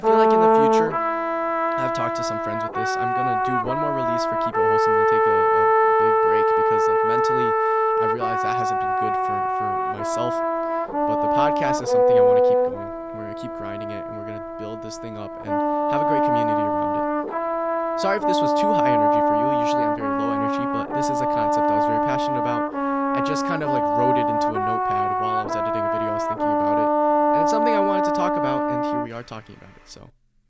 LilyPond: \new Staff \with { instrumentName = "trombone" } { \time 4/4 \tempo 4 = 66 a4 e'2 fis'4 | e'4 a'2.~ | a'4 fis'2 e'4 | d'4 b4 e'2~ |
e'4 d'2 e'4 | d'2 cis'4 d'4~ | d'4 cis'4 d'4 fis'4 | e'4 d'2. | }